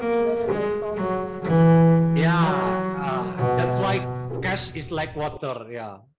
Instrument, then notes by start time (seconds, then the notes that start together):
double bass
0.00 A#3
0.51 G#3
0.97 F#3
1.47 E3
2.43 F#3
3.39 B2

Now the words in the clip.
rather than solid one. yeah uh, that's yeah, why cash is like water yeah